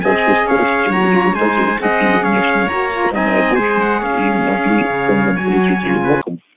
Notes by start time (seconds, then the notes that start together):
0.00 C4 G#4 D#5 G#5
0.43 C#4 C#5 F5
0.89 F#3 F#4 A#5
1.10 F4
1.32 G#3 D#4 C5 G#5
1.78 C4 G#4 D#5 F#5
2.22 C#4 C#5 F5
2.68 A#3 F#4 A#5
2.91 F4
3.12 C4 D#4 D#5 G#5
3.55 G#3 G#4 C5
3.81 F#5
4.00 C#4 C#5 F5
4.90 C#3
5.36 F#3 F#4 G#5
5.82 C#3 F4
6.03 B4